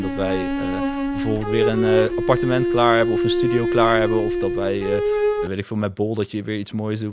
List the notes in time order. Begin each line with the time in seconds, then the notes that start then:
0.00 C#4
1.42 G#4
1.73 F#4
2.09 F4
4.81 G#4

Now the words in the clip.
Dat wij uh, bijvoorbeeld weer een uh, appartement klaar hebben of een studio klaar hebben. Of dat wij, uh, weet ik veel, met Bol dat je weer iets moois doet.